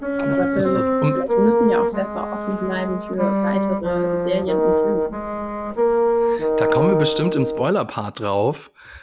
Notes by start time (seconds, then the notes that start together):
0.00 C#4
0.62 C4
1.27 A#3
1.91 G#3
3.17 G3
3.82 F3
4.45 D#3
5.10 G#3
5.75 A#3
6.38 D#3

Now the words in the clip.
Aber, Aber für so, um, vielleicht müssen ja auch Fässer offen bleiben für weitere Serien und Filme. Da kommen wir bestimmt im Spoiler-Part drauf.